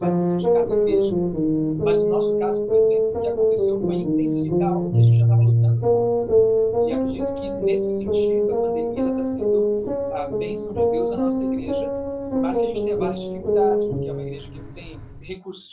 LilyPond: \new Staff \with { instrumentName = "tuba" } { \time 4/4 \tempo 4 = 134 f4 ais8 gis8 g8 f8 dis4 | gis2 a4 ais8 a8 | g8 f8 dis4 f4 ais,4~ | ais,4 ais4 a4 ais8 c'8 |
cis'4 g4 gis4 ais4 | c'4 gis4 cis'4 gis4 | ais4 c'4 cis'4. c'8 | ais8 gis8 fis4 gis4 cis4 | }